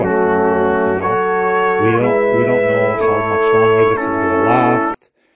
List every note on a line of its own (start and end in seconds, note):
0.00 1.97 F#3
0.00 1.00 A3
0.00 1.00 C#4
0.00 1.01 F#4
1.01 2.00 F#4
1.01 1.99 A4
1.01 1.99 C#5
1.97 2.95 G#3
1.97 3.96 E4
1.97 2.94 B4
1.97 3.00 E5
2.94 3.92 A4
2.94 3.96 C#5
3.00 4.94 A3
3.96 4.94 C#4
3.96 4.94 E4
3.96 4.94 A4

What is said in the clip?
us in the world, you know. We don't we don't know how much longer this is going to last.